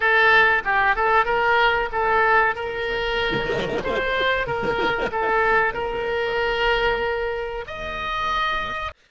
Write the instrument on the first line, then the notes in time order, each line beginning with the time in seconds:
oboe
0.00 A4
0.64 G4
0.95 A4
1.25 A#4
1.92 A4
2.55 A#4
3.83 C5
4.47 A#4
5.11 A4
5.73 A#4
7.67 D#5